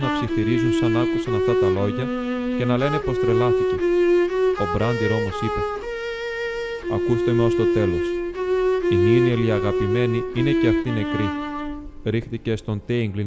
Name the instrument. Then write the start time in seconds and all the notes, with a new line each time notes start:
viola
0.00 D4
0.28 E4
1.25 F#4
1.77 B3
2.79 G#4
3.02 F#4
3.79 F4
4.29 F#4
4.55 G#4
4.79 A#4
5.29 G#4
5.82 A#4
6.82 F4
8.34 F#4
8.81 F4
9.33 F#4
10.36 E4
10.85 D4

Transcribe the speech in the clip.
να ψιθυρίζουν σαν άκουσαν αυτά τα λόγια και να λένε πως τρελάθηκε. Ο Μπράντιρ όμως είπε «Ακούστε με ως το τέλος. Η Νίνιελ η αγαπημένη είναι και αυτή νεκρή. Ρίχτηκε στον Τέιγκλιν